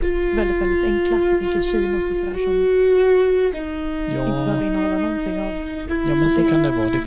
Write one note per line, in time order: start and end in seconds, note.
0.02 2.34 F4
2.34 3.51 F#4
3.52 5.88 D#4
5.88 7.05 E4